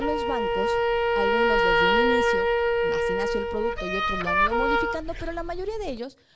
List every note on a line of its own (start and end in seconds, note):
0.00 3.76 A#4
3.76 4.23 D#5
4.25 4.49 D5
4.50 4.97 A#4